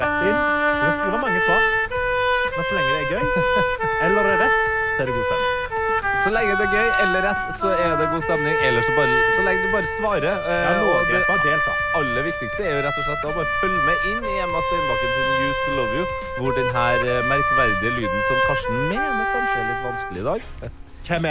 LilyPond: \new Staff \with { instrumentName = "oboe" } { \time 4/4 \tempo 4 = 95 d'2 a'4 b'4 | c''4 b'4 a'2 | b'4 a'8 g'8 fis'2 | e'4 a'2. |
d''1 | e''4 d''4. c''4.~ | c''2 b'8 c''8 d''4~ | d''8 c''4 b'8 g'2 | }